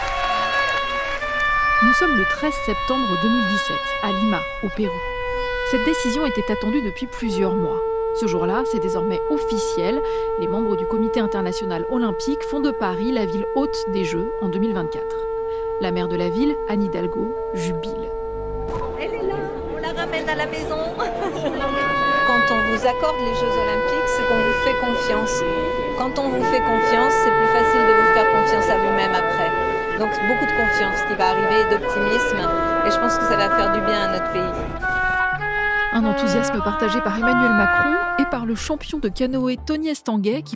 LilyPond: \new Staff \with { instrumentName = "oboe" } { \time 4/4 \tempo 4 = 50 cis''4 d''4 cis''2 | b'2 a'2~ | a'1~ | a'1~ |
a'2 cis''4 b'4~ | b'2 a'2~ | a'4 gis'4 a'8 b'8 e'4~ | e'4 fis'8 gis'8 cis'8 dis'8 f'4 | }